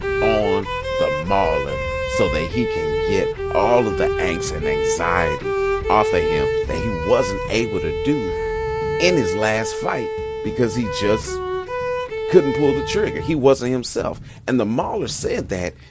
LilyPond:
\new Staff \with { instrumentName = "violin" } { \time 4/4 \tempo 4 = 144 g'4 a'8 b'8 c''4 b'4 | c''2 a'2 | g'2. a'4 | b'4 g'4 a'2 |
b'2 a'2~ | a'1~ | a'2 b'4 fis'4 | b'4 a'2. | }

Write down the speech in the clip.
on the mauler so that he can get all of the angst and anxiety off of him that he wasn't able to do in his last fight because he just couldn't pull the trigger. He wasn't himself. And the Mauler said that